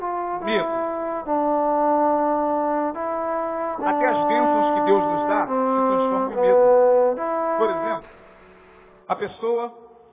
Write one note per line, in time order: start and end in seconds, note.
0.00 0.41 F4
0.41 1.25 E4
1.25 2.94 D4
2.94 3.78 E4
3.80 5.46 D4
5.46 6.31 C4
6.33 7.16 B3
7.16 8.01 E4